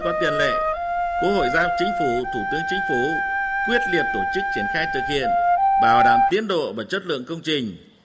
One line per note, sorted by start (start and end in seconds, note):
0.00 0.73 D#5
0.73 2.21 F5
2.22 5.18 G5
5.21 5.56 F5
5.56 6.30 G5